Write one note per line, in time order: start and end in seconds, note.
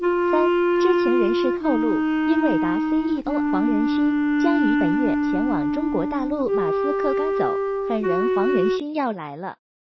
0.00 1.59 F4
1.59 3.19 D#4
3.25 6.44 D4
6.44 8.00 G4
8.00 8.80 F#4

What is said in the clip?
三知情人士透露，英伟达 CEO 黄仁勋将于本月前往中国大陆。马斯克刚走。狠人黄仁勋要来了，